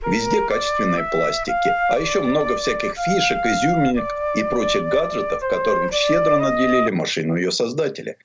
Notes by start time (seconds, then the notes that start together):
0.02 A#4
0.49 D5
0.97 E5
1.47 F5
1.95 D5
2.96 F5
3.94 D5
5.41 C5
5.91 D5
6.39 D#5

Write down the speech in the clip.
Везде качественные пластики. А еще много всяких фишек, изюминок и прочих гаджетов, которым щедро наделили машину ее создатели.